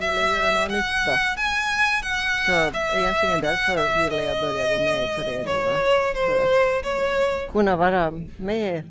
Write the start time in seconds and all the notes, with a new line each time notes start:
0.00 E5
0.69 F#5
1.36 G#5
2.02 F#5
2.73 E5
3.43 F#5
3.76 E5
4.09 D#5
5.46 C#5
6.14 C5
6.83 C#5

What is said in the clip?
ville göra någon nytta. Så egentligen därför ville jag börja gå med i föreningar. För att kunna vara med